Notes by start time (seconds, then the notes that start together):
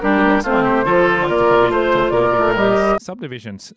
0.00 G3 D4 G4 A#4
0.43 A3 C4 F4 C5
0.63 G4
0.85 F3 F4 A4
1.28 A#3 A#4 D5
1.69 A3 C5
2.10 A#3 A#4 D5
2.39 A3
2.55 G3 G4 D#5